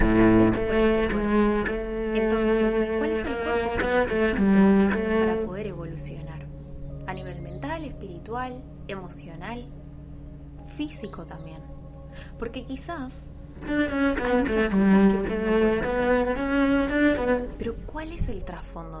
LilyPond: \new Staff \with { instrumentName = "cello" } { \time 4/4 \tempo 4 = 110 a,4 a4 gis4 a4~ | a2 ais4 b8 a8 | g4 a4 d2~ | d1~ |
d1~ | d1~ | d4 d'8 cis'8 b8 a8 g4 | a4 b4 cis'4 d'8 b8 | }